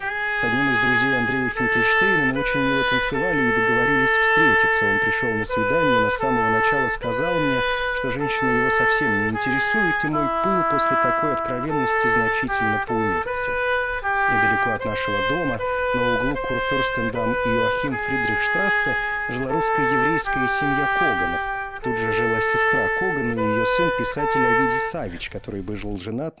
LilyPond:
\new Staff \with { instrumentName = "oboe" } { \time 4/4 \tempo 4 = 77 gis'2 a'4 b'4 | a'2. b'4 | a'4 b'4. a'4. | gis'4 e'2 a'4 |
g'8 a'8 b'4 g'4 c''4 | b'4 c''4 b'4 gis'4~ | gis'4 a'4 g'2 | a'2 b'4 a'4 | }